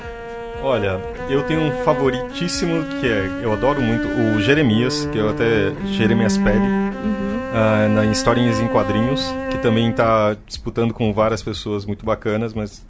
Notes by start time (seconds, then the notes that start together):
0.00 A#3
1.17 B3
2.30 C#4
3.48 D4
4.58 D3
5.80 G3
6.92 C4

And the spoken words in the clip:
Olha, eu tenho um favoritíssimo que é, eu adoro muito, o Jeremias, que eu até Jeremias Pele, ah, na Historinhas em Quadrinhos, que também está disputando com várias pessoas muito bacanas, mas